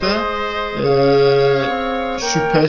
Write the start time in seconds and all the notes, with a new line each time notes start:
0.00 G#3 G#4 C5 D#5
0.83 C#4 C#5 F5
1.68 C4
2.20 A#3 A#4 G5